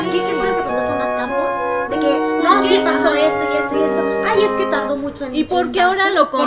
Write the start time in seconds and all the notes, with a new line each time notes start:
0.00 F#3 F#4 A#4 F#5
0.65 B3 D#5 G#5
1.27 C#4 F4 C#5
1.57 B4
1.87 D#4 F#4 A#4 F#5
2.49 C4 D#4 G#4
3.09 C#4 F5
3.69 G3 A#4 D#5
4.32 G#3 C4 G#4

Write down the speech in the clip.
Sí. ¿Qué, ¿Qué fue lo que pasó con Nat Campos? De que, ¿Por no, qué? sí pasó Ajá. esto y esto y esto. Ay, es que tardó mucho en ¿Y por en qué ahora lo contó?